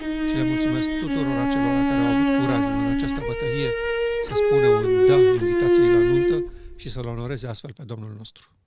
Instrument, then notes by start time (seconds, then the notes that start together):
viola
0.00 D#4
1.06 C#4
3.20 A#4
4.31 G#4
4.83 F#4
5.39 F4